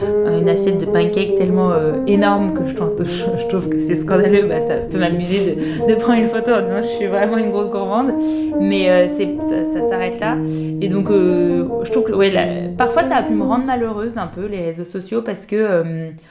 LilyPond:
\new Staff \with { instrumentName = "tuba" } { \time 4/4 \tempo 4 = 141 gis4 g4 gis4 g8 gis8 | ais8 c'8 d'8 dis'8 c'8 gis8 f8 ais8~ | ais8 dis4 gis4 ais4 dis8 | f8 g8 dis8 ais2~ ais8~ |
ais2. dis'4 | d'2 dis'4 ais4 | dis2 dis'8 d'8 c'8 ais8 | a8 g8 f4 ais8 c'8 dis'8 c'8 | }